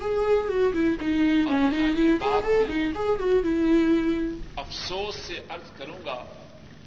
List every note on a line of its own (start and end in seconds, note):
0.00 0.48 G#4
0.48 0.73 F#4
0.73 0.97 E4
1.00 1.48 D#4
1.48 1.71 C#4
1.71 1.95 D#4
1.95 2.20 E4
2.20 2.43 G#4
2.43 2.68 A4
2.68 2.92 D#4
2.94 3.19 G#4
3.19 3.43 F#4
3.43 4.40 E4